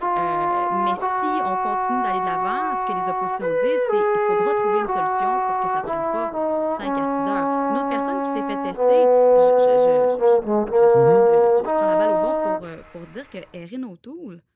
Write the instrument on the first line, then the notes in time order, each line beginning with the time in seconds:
trombone
0.00 F4
1.00 F#4
3.41 B4
3.88 G#4
4.87 F#4
5.86 E4
6.32 D#4
6.81 C#4
8.74 B3
10.17 A#3
10.43 G#3
10.67 A#3
11.65 D#4